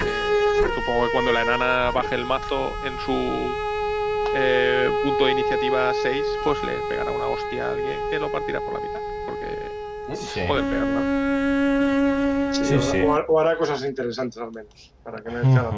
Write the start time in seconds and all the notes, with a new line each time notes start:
0.00 G#4
0.65 A#4
2.00 G#4
10.55 C#4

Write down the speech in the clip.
Que supongo que cuando la enana baje el mazo en su eh, punto de iniciativa 6, pues le pegará una hostia a alguien que lo partirá por la mitad. Porque Sí. poder pegar una vez. Sí, Sí, o, sí. o- o hará cosas interesantes al menos, para que merezca la Ujú.